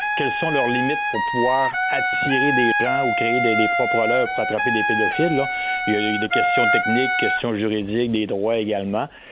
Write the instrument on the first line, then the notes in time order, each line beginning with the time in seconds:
trumpet
0.00 G#5
1.14 A#5
1.72 F#5
2.29 G#5
2.85 F5
4.25 F#5
4.57 G#5
5.12 F#5
6.30 F5
6.82 F#5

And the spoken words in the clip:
quelles sont leurs limites pour pouvoir attirer des gens ou créer des, propres leurs pour attraper des pédophiles. Il, y a, des questions techniques, questions juridiques, des droits également.